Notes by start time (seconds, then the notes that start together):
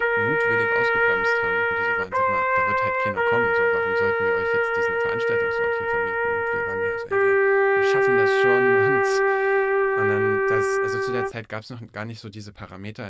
0.00 A#4
2.12 C5
3.16 A#4
7.11 G4